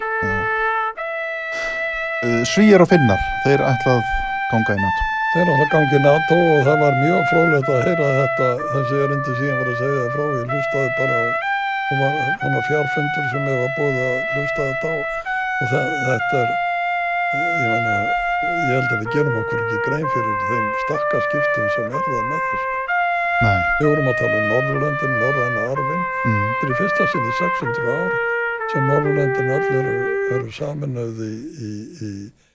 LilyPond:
\new Staff \with { instrumentName = "trumpet" } { \time 4/4 \tempo 4 = 63 a'4 e''2 g''4~ | g''4 a''4 g''4 f''4 | e''4 d''2 e''4 | g''4 fis''4 e''2 |
fis''4 f''2. | ais'4 c''4 d''4 c''4 | f''4 dis''4 d''4 c''4 | d''8 c''8 ais'4 a'8 g'4. | }